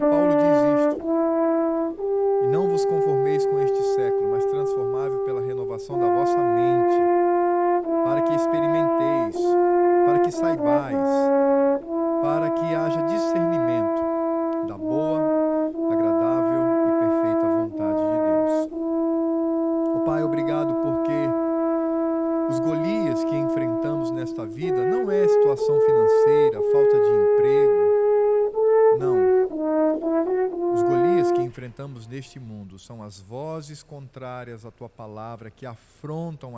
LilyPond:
\new Staff \with { instrumentName = "horn" } { \time 4/4 \tempo 4 = 61 d'4 e'4 g'2~ | g'2 f'2 | e'4. f'4 e'16 d'16 cis'4 | e'2. dis'4 |
e'2 dis'4 e'4~ | e'1~ | e'4 fis'8 gis'8 a'4 gis'4~ | gis'4 a'8 fis'8 dis'8 e'16 fis'16 f'4 | }